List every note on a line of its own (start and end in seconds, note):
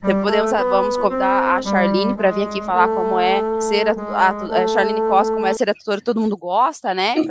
0.02 0.27 G3
0.27 0.54 A3
0.55 1.09 B3
1.09 1.63 C4
1.64 2.16 G3
2.16 2.70 G#3
2.73 3.95 A3
3.95 4.49 G#3
4.49 5.57 A3